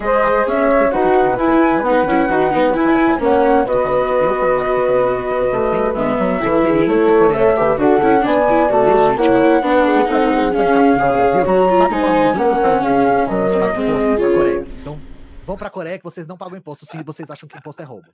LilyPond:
<<
  \new Staff \with { instrumentName = "flute" } { \time 4/4 \tempo 4 = 131 dis''4 e''4 fis''4 gis''4 | fis''2 gis''4 fis''4 | dis''1~ | dis''4 e''2 cis''4 |
e''4 fis''4 gis''4 a''4 | fis''2. f''4~ | f''4 ais''4 gis''4 fis''4 | f''4 dis''2 cis''4 | }
  \new Staff \with { instrumentName = "horn" } { \time 4/4 c''4 cis''4 b'2~ | b'2. cis''4 | b'1~ | b'2 a'8 gis'8 a'4 |
cis''8 b'8 a'4 d''2 | cis''4 b'8 gis'8 a'8 gis'4. | cis''2 c''4 ais'4 | gis'4 ais'4 gis'2 | }
  \new Staff \with { instrumentName = "viola" } { \time 4/4 gis'2 fis'4 e'4 | dis'8 e'8 fis'8 dis'8 e'4 cis'4 | fis'1~ | fis'4 b4 e'2 |
a'8 g'8 fis'8 e'8 d'8 e'8 fis'4 | e'4 d'4 dis'4 cis'4 | gis'4 fis'8 f'8 dis'4 cis'4~ | cis'4. c'16 ais16 c'4 f'4 | }
  \new Staff \with { instrumentName = "bassoon" } { \time 4/4 gis4 cis'4 dis'4 e'4 | b8 cis'8 dis'8 b8 e'4 ais4 | b1 | a4 gis8 fis8 e4 a4~ |
a4 d'8 cis'8 b4 a4 | ais4 b4 c'4 cis'4 | cis4 fis4 gis4 ais8 c'8 | cis'4 fis4 gis4 cis4 | }
>>